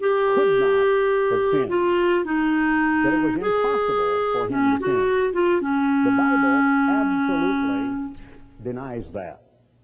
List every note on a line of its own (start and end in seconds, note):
0.00 1.68 G4
1.68 2.24 F4
2.25 3.37 D#4
3.41 4.50 G#4
4.50 4.78 C#4
4.79 5.33 F#4
5.33 5.61 F4
5.61 8.13 C#4